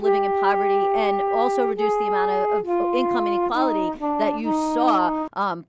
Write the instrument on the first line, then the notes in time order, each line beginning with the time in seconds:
saxophone
0.00 G4
1.74 G#4
2.62 F4
3.51 D#4
3.97 D4
4.41 D#4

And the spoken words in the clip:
living in poverty, and also reduce the amount of, of income inequality that you saw um,